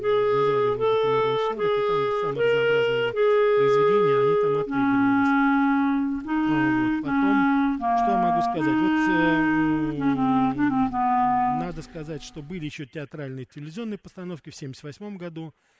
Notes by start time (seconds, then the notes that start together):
0.00 G#4
0.77 A4
1.56 G#4
2.36 A#4
3.13 G#4
4.66 C#4
6.24 D#4
7.02 C#4
7.78 A#3
8.56 D#4
9.96 C#4
10.14 C4
10.54 D4
10.69 C4
10.89 B3